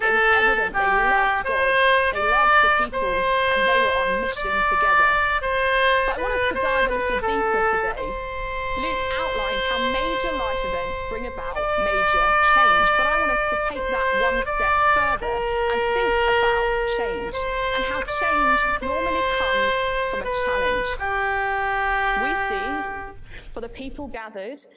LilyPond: \new Staff \with { instrumentName = "oboe" } { \time 4/4 \tempo 4 = 83 a'4 g'4 c''4 d''4 | c''2 d''4. c''8~ | c''8 b'8 c''8 b'8 a'4 c''4~ | c''1 |
d''2. c''4 | d''4 ais'2. | c''4 d''4 c''2 | b'4 g'2. | }